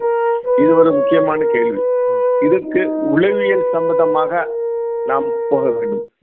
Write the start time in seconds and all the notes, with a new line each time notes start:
0.00 A#4
0.43 B4
0.86 C#5
1.31 A#4
1.74 B4
2.62 D#4
3.25 B4
4.36 A#4